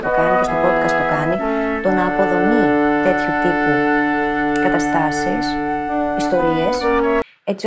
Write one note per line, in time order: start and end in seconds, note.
0.00 1.35 B3
0.00 0.46 B3
0.00 0.46 F#4
0.00 0.46 D#5
0.46 1.36 E3
0.46 1.36 G#4
0.46 1.81 E5
1.36 1.84 A3
1.36 1.81 C#4
1.36 6.31 A4
1.84 5.87 D3
1.84 6.80 D4
1.84 7.03 F#5
5.87 6.32 D4
6.31 6.80 B3
6.31 6.77 B4
6.80 7.22 A#3
6.80 7.22 C#4
6.80 7.02 D5
7.02 7.22 C#5
7.02 7.22 E5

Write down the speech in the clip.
το κάνει και στο podcast το κάνει, το να αποδομεί τέτοιου τύπου καταστάσεις, ιστορίες, έτσι